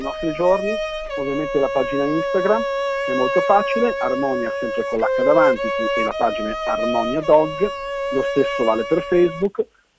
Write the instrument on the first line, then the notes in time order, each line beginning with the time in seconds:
violin
0.00 D#5
1.09 C#5
5.01 C5
5.56 C#5
6.11 D#5
7.22 C#5